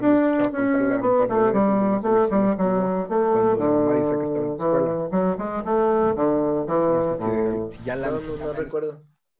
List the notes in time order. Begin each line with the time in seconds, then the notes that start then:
0.00 D4
0.52 C#4
1.00 B3
1.29 A3
1.52 G3
2.02 A3
2.30 G3
2.57 F#3
3.08 A3
3.57 D3
4.58 E3
5.11 F#3
5.38 G#3
5.64 A3
6.15 D3
6.67 E3
7.18 A2